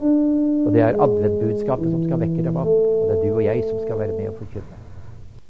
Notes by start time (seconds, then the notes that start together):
0.00 D4
0.89 G#3
1.77 E3
2.62 A3